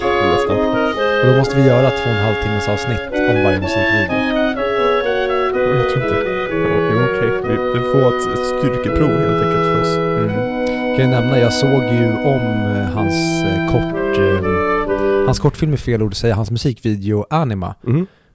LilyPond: <<
  \new Staff \with { instrumentName = "oboe" } { \time 4/4 \tempo 4 = 125 cis''4 dis''2 f''4~ | f''2~ f''8 fis''8 gis''8 a''8~ | a''8 gis''8 fis''8 e''4 fis''8 e''8 dis''8~ | dis''8 e''8 dis''8 cis''2 dis''8~ |
dis''2~ dis''8 e''4.~ | e''4. fis''2~ fis''8~ | fis''2. g''4~ | g''4 c''4 d''4 b'4 | }
  \new Staff \with { instrumentName = "clarinet" } { \time 4/4 gis'4. ais'8 c''4 cis''4~ | cis''2~ cis''8 b'4 cis''8~ | cis''8 dis''4 cis''2 b'8~ | b'2~ b'8 ais'4 b'8~ |
b'1~ | b'1~ | b'1~ | b'4 g'4 a'4 g'4 | }
  \new Staff \with { instrumentName = "horn" } { \time 4/4 f'4 dis'4 gis'2~ | gis'2~ gis'8 fis'4 e'8~ | e'8 dis'4 gis'4 fis'4.~ | fis'8 e'8 fis'8 gis'4 fis'4.~ |
fis'2~ fis'8 gis'4.~ | gis'4. dis'2~ dis'8~ | dis'2. e'4~ | e'2 d'2 | }
  \new Staff \with { instrumentName = "tuba" } { \time 4/4 cis'4 c'4 gis4 cis'4~ | cis'2~ cis'8 d'4 cis'8~ | cis'8 c'4 cis'8 b8 ais4 b8 | ais8 gis8 fis8 e4 fis4 b8~ |
b2~ b8 e4.~ | e4. b2~ b8~ | b2. e4~ | e4 g4 fis4 g4 | }
>>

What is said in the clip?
det är nästan på. Och då måste vi göra två och en halv timmes avsnitt om varje musikvideo. Ja, jag tror inte jag... Ja, jo okej, Vi- det får ett, ett styrkeprov helt enkelt för oss. Mm. Kan jag nämna, jag såg ju om eh, hans eh, kort, eh, hans kortfilm är fel ord att säga, hans musikvideo Anima, Mhm.